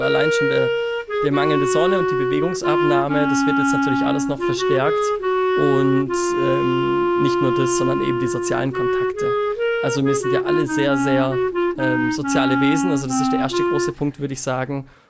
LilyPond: \new Staff \with { instrumentName = "clarinet" } { \time 4/4 \tempo 4 = 138 ais'2~ ais'8 gis'8 fis'4~ | fis'2 f'4 cis'4~ | cis'2 f'8 fis'8 gis'4 | fis'2 f'2~ |
f'1 | fis'4 gis'4 ais'4 gis'8 fis'8 | f'8 dis'8 cis'4 fis'8 f'8 dis'4 | cis'2 c'4 f'4 | }